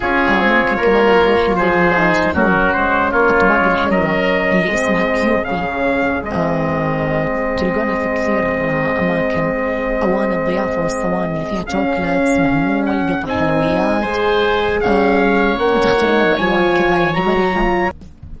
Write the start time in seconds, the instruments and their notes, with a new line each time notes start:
0.00 bassoon C#4, horn F4, oboe G#4, trumpet C#5
0.38 bassoon C4
0.76 bassoon A#3, oboe A#4
1.56 bassoon F3, oboe G#4, trumpet C5
1.95 horn D#4
2.33 bassoon F#3, horn C#4, oboe F#4, trumpet A#4
2.73 bassoon G#3, trumpet C5
3.11 bassoon A#3, oboe F4, trumpet C#5
3.50 bassoon G#3
3.88 bassoon F#3, oboe A#4, trumpet D#5
4.66 bassoon G#3, horn C4, oboe G#4
5.43 bassoon C#3, horn C#4, trumpet F5
6.21 bassoon G#3, horn C4, trumpet D#5
11.66 bassoon C#4, horn C#4, trumpet F5
12.86 trumpet F#5
13.24 bassoon C4, horn D#4, trumpet G#5
14.01 bassoon G#3, horn G#4, oboe C5
14.80 bassoon C#4, oboe C#5, trumpet F5
15.58 bassoon A#3, horn C#4, trumpet F#5
16.00 horn D#4
16.36 bassoon F3, horn F4, trumpet G#5
17.13 bassoon F#3, horn F#4, trumpet A#5
17.52 horn F4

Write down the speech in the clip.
ممكن كمان نروح للصحون أطباق الحلوة اللي اسمها كيوبي آه تلقونها في كثير آه أماكن. أواني الضيافة والصواني اللي فيها chocolates معمول قطع حلويات تختارونها بألوان كذا يعني مرحة.